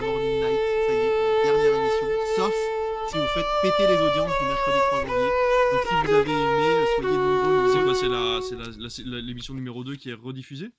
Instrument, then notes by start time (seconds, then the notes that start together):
violin
0.00 A4
3.12 D5
4.27 C#5
5.08 B4
5.84 A#4
6.06 G#4
6.26 A#4
7.02 F#4